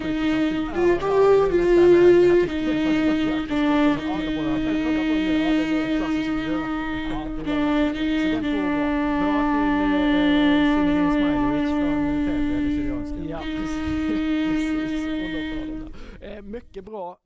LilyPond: \new Staff \with { instrumentName = "viola" } { \time 4/4 \tempo 4 = 121 dis'4. f'8 g'4 f'4~ | f'4 dis'2 d'4 | dis'1~ | dis'2. d'4 |
dis'4 d'2.~ | d'1~ | d'2. dis'4~ | dis'1 | }